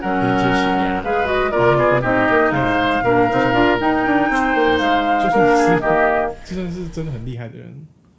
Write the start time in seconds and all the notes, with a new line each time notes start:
0.00 F#3 C#4 A#4 F#5
1.03 G#3 G#4 B4 F5
1.24 F#4 D#5
1.51 A#3 F4 A#4 D5
1.76 B3 G#4
2.01 C4 D#4 G4 D#5
2.29 A#3
2.50 G#3 C5 F5
3.03 A#3 D4 A#4
3.29 C4 D#4
3.52 D4 F4
3.79 D#4 G5
4.06 D4
4.29 C4 C5
4.55 A#3
4.77 G#3 F5
5.31 A#3 D4 A#4
5.57 G#4
5.79 D#3 A#3 G4 D#5